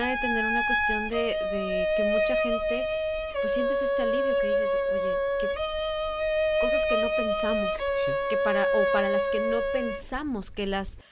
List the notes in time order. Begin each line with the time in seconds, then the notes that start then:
0.00 G#5
1.12 D#5
3.34 C#5
5.56 D#5
7.79 C#5